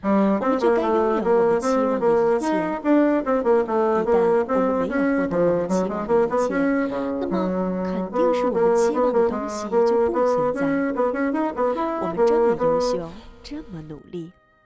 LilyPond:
\new Staff \with { instrumentName = "bassoon" } { \time 4/4 \tempo 4 = 148 g4 c'8 ais8 a4 ais4 | c'4 ais4 dis'4 d'4 | c'8 ais8 a4 ais4 c'4 | cis'4 f4 fis8 gis8 ais8 b8 |
cis'4 cis4 fis2 | b4 ais4 b8 ais8 gis4 | ais4 b4 cis'4 b8 cis'8 | dis'8 b8 e'4 ais4 b4 | }